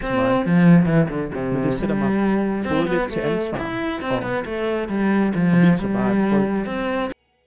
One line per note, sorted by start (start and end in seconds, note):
0.02 0.45 C4
0.45 0.85 F3
0.85 1.07 E3
1.09 1.31 D3
1.34 1.78 C3
1.78 2.64 G3
2.64 2.86 C4
2.86 3.09 B3
3.09 3.54 A3
3.58 4.01 E4
4.01 4.22 C4
4.22 4.44 B3
4.45 4.88 A3
4.88 5.33 G3
5.35 5.79 F3
5.79 6.65 G3
6.65 7.10 C4